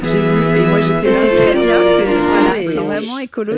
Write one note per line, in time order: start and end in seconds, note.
0.00 1.03 E3
0.00 1.02 B3
0.00 1.03 G#4
0.00 1.04 E5
1.02 1.52 A3
1.02 1.27 C4
1.02 1.54 A4
1.02 1.55 C5
1.29 2.06 F4
1.52 2.28 A#3
1.52 2.06 A#4
1.52 2.05 D5
2.06 2.52 D4
2.06 2.52 F4
2.06 2.52 A#4
2.29 2.52 G#3